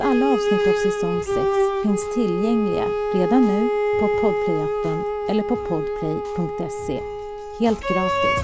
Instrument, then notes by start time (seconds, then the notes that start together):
violin
0.01 G#4
1.25 G4
1.87 G#4
7.82 C#5